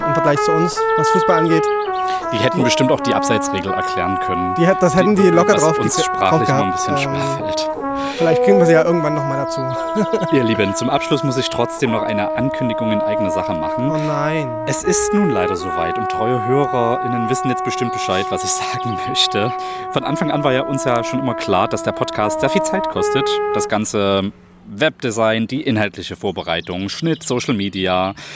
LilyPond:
\new Staff \with { instrumentName = "trombone" } { \time 4/4 \tempo 4 = 81 e'8 gis'8 a'4 gis'8 fis'8 e'8 dis'8 | cis'4 fis'2 gis'4 | fis'4. e'8 dis'8 cis'8 b4 | e'1 |
dis'1 | gis'4 fis'2.~ | fis'2. e'4~ | e'2 dis'4 gis'4 | }